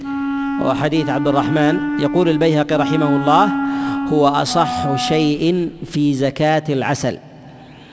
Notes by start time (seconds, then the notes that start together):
0.00 C#4
0.91 D4
2.68 C#4
4.44 B3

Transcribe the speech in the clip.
وهو حديث عبد الرحمن يقول البيهقي رحمه الله هو أصح شيء في زكاة العسل.